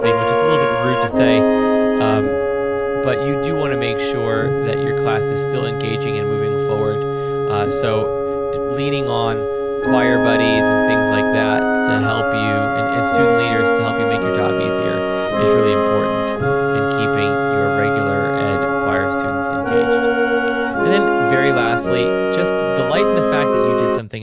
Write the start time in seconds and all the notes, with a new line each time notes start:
0.00 A#3 F4 A#4 C#5
1.09 C4 D#4 G#4 D#5
2.18 C#4 F5
4.41 C#3
7.65 C#4
9.81 C4 D#4 G#5
11.47 F#5
12.01 C#4 F5
13.11 A#3 A#4
14.19 F#3 D#5
15.30 G#3 C4 G#4
16.39 C#3 C#4 F5
18.55 C#4
19.62 A#3 A#4 F#5
20.72 G#3 F4 F5
21.82 F#3 A#4 D#5
22.92 G#3 C4 G#4
23.48 F#4